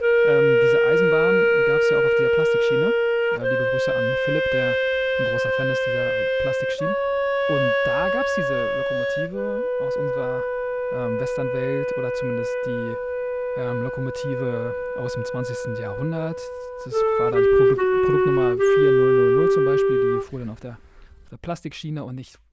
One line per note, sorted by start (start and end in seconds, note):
0.00 3.38 A#4
3.41 6.78 C5
6.78 9.30 C#5
9.30 16.90 B4
16.91 17.33 A4
17.33 17.75 G4
17.75 18.56 F#4
18.56 20.25 G4